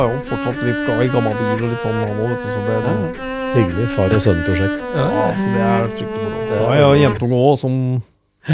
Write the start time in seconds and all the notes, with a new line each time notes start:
0.01 B3
0.27 C#4
0.54 D4
1.07 C#4
1.31 B3
1.59 A#3
2.08 B3
3.17 C4
3.71 C#4
4.26 D4
4.79 B3
5.34 G3
5.84 A3
6.88 G#3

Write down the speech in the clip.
Er jo fortsatt litt glad i gammel bil og litt sånn, han òg. Så det, Ja, ja. Hyggelig far og sønn-prosjekt. Ja, så det er fryktelig moro. Det er Da har jeg en jentunge òg som